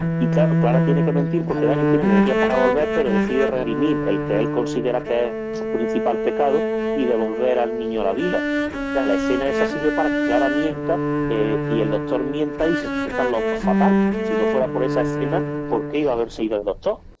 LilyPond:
\new Staff \with { instrumentName = "cello" } { \time 4/4 \tempo 4 = 119 e2. d4 | g8 a8 b8 a8 g8 a8 d4~ | d2 a2~ | a1~ |
a16 d'4 cis'4. a8 d'8.~ | d'4~ d'16 d2~ d8.~ | d4 d'8 cis'8 b8 a8 g4 | a4 d2. | }